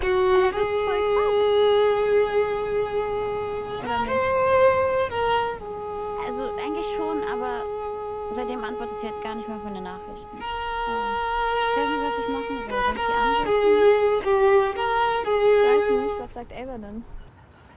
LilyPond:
\new Staff \with { instrumentName = "violin" } { \time 4/4 \tempo 4 = 118 fis'4 gis'2.~ | gis'2.~ gis'8 ais'8 | c''2 ais'4 gis'4~ | gis'1~ |
gis'1~ | gis'8 ais'2.~ ais'8~ | ais'4 b'8 ais'4 gis'4. | g'4 ais'4 gis'2 | }